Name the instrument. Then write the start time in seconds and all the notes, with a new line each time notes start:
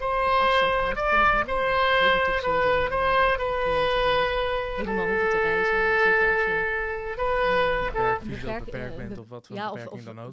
oboe
0.00 C5
0.95 D5
1.47 C5
2.42 B4
2.90 C5
3.38 B4
4.86 A4
7.17 B4
7.94 A4